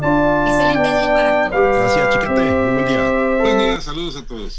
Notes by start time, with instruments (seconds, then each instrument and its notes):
0.00 tuba D4, trombone F4, horn D5, trumpet A5
0.74 tuba B3, trombone D4, trumpet G5
1.50 tuba G3, trombone G4, horn B4, trumpet F5
2.25 tuba C4, horn C5, trumpet E5
3.39 trombone A4